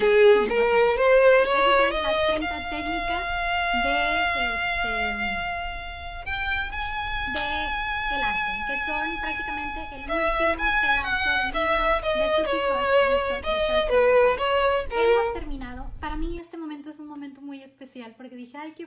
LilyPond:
\new Staff \with { instrumentName = "violin" } { \time 4/4 \tempo 4 = 125 gis'4 ais'4 c''4 cis''4 | dis''4 f''2.~ | f''1~ | f''4 g''4 gis''2~ |
gis''1~ | gis''4 e''4 gis''4 fis''4 | e''4 dis''4 cis''2 | dis''4 b'4 cis''4 ais'4 | }